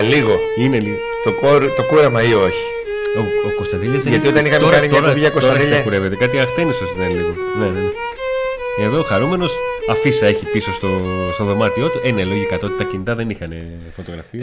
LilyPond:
\new Staff \with { instrumentName = "violin" } { \time 4/4 \tempo 4 = 147 a'2 ais'2 | c''4 ais'2 gis'4~ | gis'4. g'8 dis'4 c''4 | cis''2. b'4~ |
b'4 ais'8 gis'8 fis'4 gis'8 ais'8 | c''4 b'4 cis''4 b'4 | a'4. gis'8 ais'8 b'8 cis''4 | b'2 ais'4 fis'4 | }